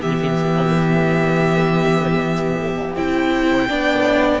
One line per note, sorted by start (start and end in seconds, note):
0.00 2.95 E3
0.00 2.94 B3
0.00 3.66 G4
0.00 2.94 E5
2.95 3.68 C4
2.95 3.68 E4
2.95 4.39 G5
3.68 4.39 B3
3.68 4.39 D4
3.68 4.39 D5